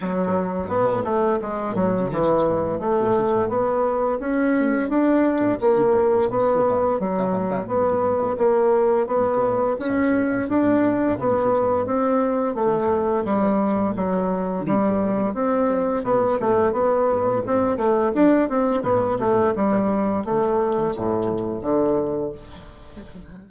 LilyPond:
\new Staff \with { instrumentName = "bassoon" } { \time 4/4 \tempo 4 = 86 fis4 b8 a8 gis8 fis8 e4 | a4 b4 cis'4 d'4 | ais4 b4 fis4 b4 | ais4 b4 cis'4 d'4 |
b4 c'4 a4 g4 | fis4 g4 c'4 b8 a8 | b4 c'8 a8 d'8 c'8 b8 a8 | g4 a4 a,4 d4 | }